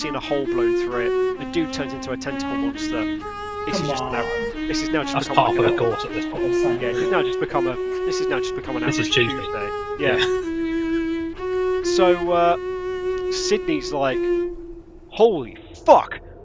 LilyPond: \new Staff \with { instrumentName = "viola" } { \time 4/4 \tempo 4 = 132 d'8 dis'8 f'4 fis'4 c'4~ | c'4 cis'4 dis'4 gis'4~ | gis'4 ais'4 dis'4 cis'8 dis'8 | f'8. fis'16 gis'8 dis'8 f'4 fis'4~ |
fis'8 f'8 fis'2 dis'4 | gis'2 fis'4 e'4~ | e'4 fis'4 f'4 fis'4~ | fis'2. f'4 | }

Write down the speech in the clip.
seen a hole blown through it. A dude turns into a tentacle monster. This come is just on. now. This is now just That's become part like of the course at this point. Yeah. This is now just become a. This is now just become an This is average Tuesday. Yeah. So uh, Sydney's like, holy fuck,